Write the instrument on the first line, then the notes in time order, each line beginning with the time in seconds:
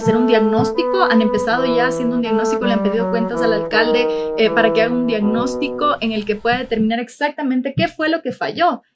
bassoon
0.00 A3
0.73 B3
1.50 E3
2.23 A3
2.61 G3
2.97 F#3
3.31 E3
3.69 D#3
4.43 E3
5.19 B2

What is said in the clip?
hacer un diagnóstico? ¿Han empezado ya haciendo un diagnóstico? ¿Le han pedido cuentas al alcalde eh, para que haga un diagnóstico en el que pueda determinar exactamente qué fue lo que falló?